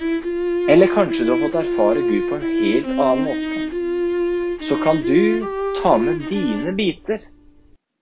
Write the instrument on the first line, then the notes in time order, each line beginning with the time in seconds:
viola
0.00 E4
0.22 F4
1.08 E4
1.53 F4
2.41 E4
2.83 C4
3.26 D#4
3.71 F4
4.60 D#4
5.02 F4
5.41 G4
5.89 F4
6.20 D#4
6.32 D4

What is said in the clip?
Eller kanskje du har fått erfare Gud på en helt annen måte. Så kan du ta med dine biter